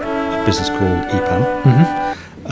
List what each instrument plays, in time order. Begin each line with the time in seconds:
0.00 double bass C#4, cello E4, saxophone A4, flute E5
0.55 double bass D4, cello D4, flute F#5
1.07 double bass B3, saxophone B4
1.62 flute G5